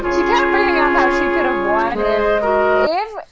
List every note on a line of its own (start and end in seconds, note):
0.00 1.93 C#3
0.00 1.90 F4
0.00 1.93 G#4
0.00 1.92 C#5
1.91 2.87 G#3
1.91 2.39 G#4
1.91 2.41 C5
1.91 2.87 D#5
2.41 2.87 F#4
2.41 2.87 A#4